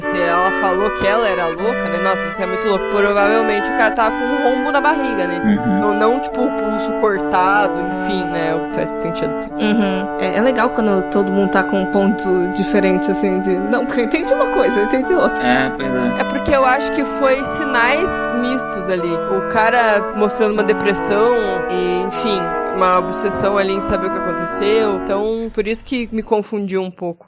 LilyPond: <<
  \new Staff \with { instrumentName = "flute" } { \time 4/4 \tempo 4 = 76 d''2 e''2 | fis''4 g''2 fis''4 | e''4 fis''2 e''4 | fis''1~ |
fis''2 g''4 fis''4 | e''2 d''2 | b'4 cis''8 b'8 a'4 b'8 a'8 | gis'4 fis'4 e'4 fis'4 | }
  \new Staff \with { instrumentName = "oboe" } { \time 4/4 a'4 b'8 cis''8 d''4 cis''8 b'8 | a'4 b'4 a'2~ | a'1~ | a'1~ |
a'2 b'4 fis'4 | b'4 a'8 e'8 fis'2 | e'2 fis'2 | e'4 dis'4 e'2 | }
  \new Staff \with { instrumentName = "clarinet" } { \time 4/4 fis'2 b'4 a'8 g'8 | fis'8 e'8 d'4 e'4 d'4 | cis'4 d'2~ d'8 cis'8 | d'1~ |
d'1~ | d'4 cis'4 a2 | gis4 a8 b8 cis'4 b4~ | b4 a4 gis4 cis'4 | }
  \new Staff \with { instrumentName = "bassoon" } { \time 4/4 d'8 cis'8 b4 g4 a4 | d'8 cis'8 b4 cis'4 d'4 | a4 d8 e8 fis8 d8 a4 | d1 |
d'4 cis'4 b4 a4 | g4 a4 d2 | e4 a8 gis8 fis8 e8 dis4 | e8 dis8 cis8 c8 cis8 b,8 ais,4 | }
>>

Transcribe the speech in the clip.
Se ela falou que ela era louca, né? Nossa, você é muito louca. Provavelmente o cara tava com um rombo na barriga, né? Uhum. Não, não, tipo, o pulso cortado, enfim, né? Faz sentido, sim. Uhum. É, é legal quando todo mundo tá com um ponto diferente assim, de. Não, porque eu entendi uma coisa, eu entendi outra. É, pois é. É porque eu acho que foi sinais mistos ali. O cara mostrando uma depressão e, enfim, uma obsessão ali em saber o que aconteceu. Então, por isso que me confundiu um pouco.